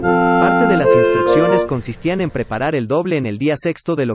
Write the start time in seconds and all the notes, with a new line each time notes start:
0.00 F3 C4 A4 F5
0.80 A3 F4 C5
1.25 A#3 D5
1.45 A#4